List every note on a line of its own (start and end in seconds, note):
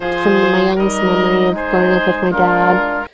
0.00 0.76 F3
0.00 0.75 F4
0.00 0.75 G#4
0.00 0.76 C5
0.75 1.51 G3
0.75 2.28 D#4
0.75 1.52 A#4
0.75 1.55 D#5
1.51 3.05 G#3
1.51 2.30 G#4
1.51 2.32 C5
2.28 3.05 D4
2.28 3.07 F4
2.28 3.07 A#4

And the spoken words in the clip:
from my youngest memory of growing up with my dad,